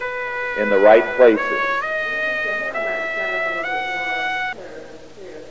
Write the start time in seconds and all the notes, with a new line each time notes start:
0.00 B4
1.36 C#5
1.81 D#5
2.73 E5
3.63 F#5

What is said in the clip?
in the right places. I think your hair might stand up a little bit more on terror than fear.